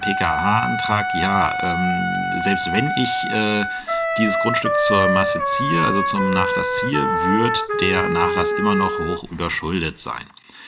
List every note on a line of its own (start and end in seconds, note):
0.00 3.85 F#5
3.87 4.63 E5
4.63 5.39 D5
5.39 6.16 C#5
6.16 6.93 B4
6.93 7.69 A4
7.69 9.22 G#4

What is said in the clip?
PKH-Antrag, ja, ähm, selbst wenn ich äh, dieses Grundstück zur Masse ziehe, also zum Nachlass ziehe, wird der Nachlass immer noch hoch überschuldet sein.